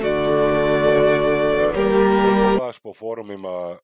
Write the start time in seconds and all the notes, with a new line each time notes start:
0.00 D3 A3 F#4 D5
1.74 G3 A#3 G4 A#4